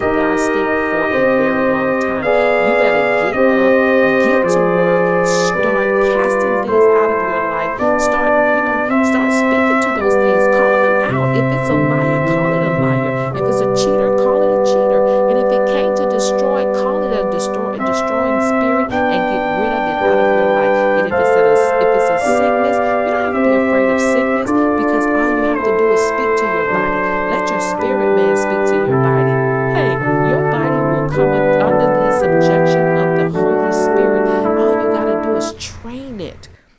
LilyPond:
<<
  \new Staff \with { instrumentName = "trumpet" } { \time 4/4 \tempo 4 = 54 dis''2 f''4 dis''4 | d''2 c''4 d''4 | e''4 d''4 e''2 | d''1 |
e''4 g''2 f''4~ | f''4 e''4 d''4 c''4~ | c''4 b'4 a'2 | b'8 a'8 g'4 fis'4 e'4 | }
  \new Staff \with { instrumentName = "horn" } { \time 4/4 ais'4 c''4 d''4 c''4~ | c''4 b'4 a'4 g'4~ | g'1~ | g'1~ |
g'2 b'4 c''4 | d''4 c''4 a'2~ | a'4 g'2 fis'8 e'8 | d'4 e'4 d'2 | }
  \new Staff \with { instrumentName = "trombone" } { \time 4/4 g'2 gis'4 g'4 | gis'4 g'8 f'8 e'4 d'4 | c'4 b4 c'2 | b1 |
c'4 d'2 a'4 | g'2 f'4 e'4 | d'2 e'4 d'8 c'8 | b2 a2 | }
  \new Staff \with { instrumentName = "tuba" } { \time 4/4 dis'4 c'4 b4 c'4 | f4 g4 a4 b4 | c'4 g4 c8 d8 e8 c8 | g1 |
c'4 b4 g4 a4 | b4 c'4 d'4 a4 | fis4 g4 c4 d4 | g8 fis8 e4 fis8 g8 a4 | }
>>